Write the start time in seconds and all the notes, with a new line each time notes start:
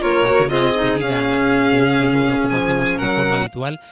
0.00 A#3 F4 A#4 C#5
0.25 F#4
0.48 C4 F4 G#4 D#5
0.75 D#4
1.00 C#4 F5
2.49 F3 G#5
2.97 F#3 A#4 F#5